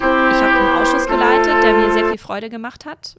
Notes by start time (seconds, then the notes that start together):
0.00 C4 E4 G4 C5
0.51 B3
1.08 A3 F4 A4